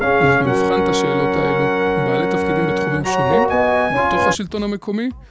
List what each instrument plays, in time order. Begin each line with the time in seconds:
0.00 tuba C#4, trombone C#4, horn G#4, trumpet F5
0.22 tuba C#3
0.43 tuba F#3, horn A#4, trumpet F#5
3.03 trombone F#4, horn C#5, trumpet A#5
3.30 tuba A#3
3.48 tuba B3, horn D#5, trumpet G#5
3.91 tuba C#4, trombone F4, horn C#5
4.13 horn B4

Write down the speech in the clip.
אנחנו נבחן את השאלות האלו עם בעלי תפקידים בתחומים שונים, בתוך השלטון המקומי